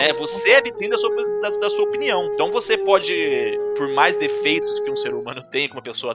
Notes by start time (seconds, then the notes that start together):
0.00 A#4
0.74 G#4
2.65 G4
2.99 G#4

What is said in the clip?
Né? Você concordo. é vitrine da sua, da, da sua opinião. Então você pode, por por mais defeitos que um ser humano tenha, que uma pessoa